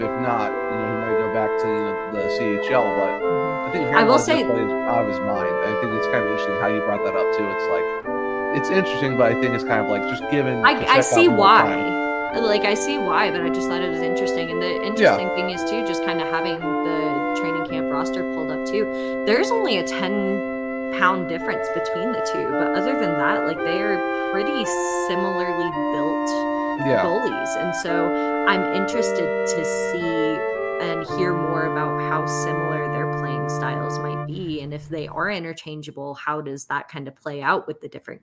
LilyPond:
<<
  \new Staff \with { instrumentName = "trumpet" } { \time 4/4 \tempo 4 = 56 c''2 e''4 f''4 | e''4 d''4. c''4 d''8~ | d''8 e''8 f''8 g''4 f''4 g''8~ | g''8 e''4. f''8 g''4 f''8~ |
f''8 e''2.~ e''8~ | e''4 f''4 g''4 a''4 | ais''4 a''8 g''8 f''4 e''4~ | e''4 d''2. | }
  \new Staff \with { instrumentName = "horn" } { \time 4/4 g'4 a'4 b'4 a'4 | g'8 c''4 b'4 a'4 g'8~ | g'4. a'2 g'8~ | g'4. c''4 b'4 a'8 |
b'8 c''2.~ c''8 | e''4 d''4 c''2 | d''4 e''4 d''2 | cis''4 a'2. | }
  \new Staff \with { instrumentName = "trombone" } { \time 4/4 e'2~ e'8 d'8 c'8 d'8 | e'4 a'8 e'2 d'8~ | d'8 c'8 d'8 e'4 d'4.~ | d'8 c'8 b8 c'8 d'8 e'4 f'8~ |
f'8 g'2.~ g'8 | a'2 g'4 f'4~ | f'4 e'4 a'4 ais'4 | a'8 g'8 f'2. | }
  \new Staff \with { instrumentName = "tuba" } { \time 4/4 c'8 b8 a4 gis4 a8 b8 | c'4 fis8 gis4 a4 b8~ | b8 c'4 cis'4 d'4 b8~ | b8 c'4 a4 e'4 d'8~ |
d'8 c'2.~ c'8 | cis'4 d'4 e'4 f'4 | d'4 cis'4 d'4 g4 | a4 d2. | }
>>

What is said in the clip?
If not, you know, he might go back to you know the CHL. But Mhm. I think I will say- plays out of his mind. I think it's kind of interesting how you brought that up too. It's like it's interesting, but I think it's kind of like just given. I, I see more time. why. Like I see why, but I just thought it was interesting. And the interesting thing is too, just kind of having the training camp roster pulled up too. There's only a 10 pound difference between the two. But other than that, like they are pretty similarly built Yeah. goalies. And so I'm interested to see and hear more about how similar their playing styles might be. And if they are interchangeable, how does that kind of play out with the different